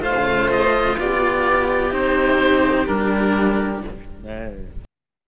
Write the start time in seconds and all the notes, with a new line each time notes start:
0.00 A3 F4 C5 F5
0.51 D#5
0.98 B3 G4 D5
1.90 C4 D#4 C5
2.86 G3 D4 A#4